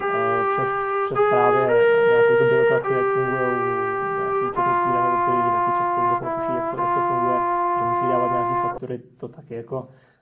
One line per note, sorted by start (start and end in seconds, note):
0.00 1.11 G4
1.15 1.68 G#4
1.68 2.81 A#4
2.83 4.53 G4
4.55 6.22 F4
6.22 6.77 E4
6.77 8.75 F4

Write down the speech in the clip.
přes, přes právě nějakou tu byrokracii, jak fungují nějaký účetnictví daně, to ty lidi taky často vůbec netuší, jak to, jak to funguje, že musí dávat nějaký faktory, to taky jako